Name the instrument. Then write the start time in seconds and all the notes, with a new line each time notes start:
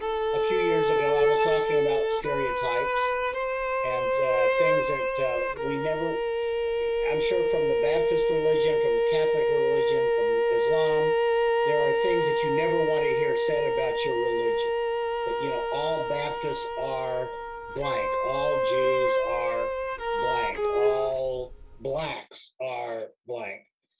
violin
0.00 A4
2.23 B4
3.33 C5
5.56 A#4
17.81 C5
19.97 A#4
20.56 G#4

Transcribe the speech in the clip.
A few years ago, I was talking about stereotypes and uh, things that we never, I'm sure from the Baptist religion, from the Catholic religion, from Islam, there are things that you never want to hear said about your religion. That, you know, all Baptists are blank, all Jews are blank, all blacks are blank.